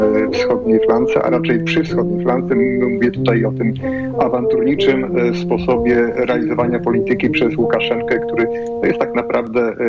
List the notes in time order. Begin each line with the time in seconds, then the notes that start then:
0.00 C4
0.34 B3
0.63 A3
1.23 E3
1.89 F3
2.53 G3
3.15 C3
3.82 C4
4.13 A#3
4.41 A3
4.76 G3
5.07 F3
5.70 A#3
6.30 D#3
6.62 F3
6.90 G3
7.24 D#3
7.60 A#3